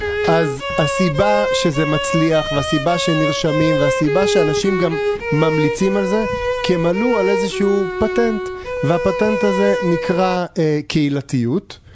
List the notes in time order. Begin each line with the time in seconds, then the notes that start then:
0.00 G#4
0.59 C#5
1.13 C5
1.72 C#5
2.30 D#5
2.86 C#5
3.46 C5
4.05 G#4
4.63 F#4
4.90 G#4
5.19 A#4
5.78 B4
6.92 A#4
7.51 F#4
8.64 B4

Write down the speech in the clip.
אז הסיבה שזה מצליח, והסיבה שנרשמים, והסיבה שאנשים גם ממליצים על זה, כי הם עלו על איזשהו פטנט, והפטנט הזה נקרא אה, קהילתיות.